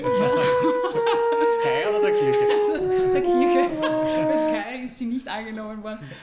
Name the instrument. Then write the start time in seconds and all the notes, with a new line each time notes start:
horn
0.02 B4
0.93 A#4
1.83 G#4
2.77 F#4
3.23 F4
3.69 D#4